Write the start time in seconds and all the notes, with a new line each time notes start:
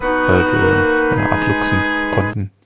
0.00 B3 D#4 F#4 B4
0.60 A#3
1.16 G#3 G#4